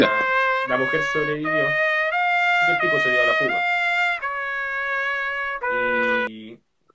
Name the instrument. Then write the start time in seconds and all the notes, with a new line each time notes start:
trumpet
0.02 C5
0.67 C#5
1.44 D#5
2.11 F5
2.79 D#5
3.49 F5
4.21 C#5
5.61 B4